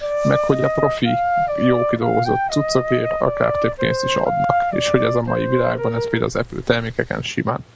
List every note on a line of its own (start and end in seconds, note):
0.00 0.49 D5
0.49 0.99 D#5
1.04 1.47 F5
1.47 1.97 D5
2.00 2.24 F5
2.24 2.49 G5
2.49 3.24 D#5
3.24 3.74 D5
3.77 4.25 C5
4.25 4.71 F5
4.71 5.21 D5
5.26 5.76 C5
5.76 6.26 A#4